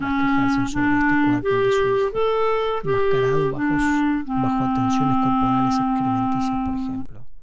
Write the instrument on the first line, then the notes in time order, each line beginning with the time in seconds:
clarinet
0.00 C#4
0.72 D4
1.41 G4
2.11 A4
2.84 G4
3.54 D4
4.24 C4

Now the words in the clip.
las que ejercen sobre este cuerpo el de su hijo, enmascarado bajo, bajo atenciones corporales excrementicias, por ejemplo,